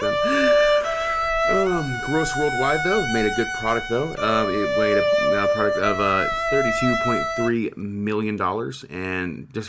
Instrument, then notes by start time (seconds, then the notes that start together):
violin
0.00 D5
0.83 E5
1.66 F#5
4.16 D5
5.82 E5